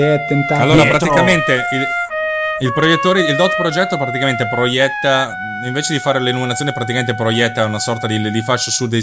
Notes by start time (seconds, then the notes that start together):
0.00 F5
1.07 D#5
1.56 F5
2.09 D#5
2.64 C#5
3.16 D#5
3.69 F5
4.78 G#5
5.28 F#5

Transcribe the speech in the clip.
è tentato... Allora, dietro- praticamente il, il proiettore, il dot progetto praticamente proietta, invece di fare l'illuminazione, praticamente proietta una sorta di, di fascio su dei